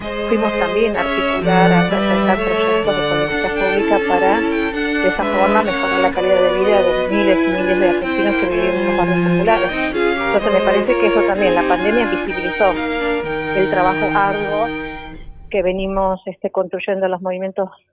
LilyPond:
<<
  \new Staff \with { instrumentName = "violin" } { \time 4/4 \tempo 4 = 127 dis''2 e''4 fis''4 | e''2 fis''4. g''8 | a''4. g''8 fis''4 e''4 | fis''4 d''4 dis''4 gis''4~ |
gis''4 g''4 gis''2 | g''4 f''4 dis''4 cis''4 | gis''2 g''4 f''4 | g''1 | }
  \new Staff \with { instrumentName = "violin" } { \time 4/4 c''2 cis''4 d''4~ | d''4 cis''4 d''4 a'4~ | a'2. b'4 | cis''4 b'2.~ |
b'4 c''2. | cis''8 dis''8 gis'8 ais'8 c''4 ais'4 | gis'8 g'8 f'4 ais'2~ | ais'1 | }
  \new Staff \with { instrumentName = "viola" } { \time 4/4 gis'2. a'4 | b'4 a'2 d'4 | e'8 d'8 e'4 d'2 | cis'4 fis'2 e'4 |
f'4 e'4 f'2~ | f'8 dis'8 f'8 g'8 gis'8 fis'8 f'4 | dis'4 f'4 dis'4. d'8 | dis'1 | }
  \new Staff \with { instrumentName = "cello" } { \time 4/4 gis2 cis'4 f4 | g4 a4 d4 d'4 | cis'2 d'4 gis4 | ais4 b2 e'4 |
d'4 c'8 ais8 a8 g8 f4 | ais8 c'8 cis'4 gis4 ais4 | c'4 d'4 dis'4 ais4 | dis1 | }
>>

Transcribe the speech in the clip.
fuimos también a articular, a presentar proyectos de políticas públicas para de esa forma mejorar la calidad de vida de miles y miles de argentinos que vivimos en los barrios populares. Entonces me parece que eso también, la pandemia visibilizó el trabajo arduo que venimos este, construyendo los movimientos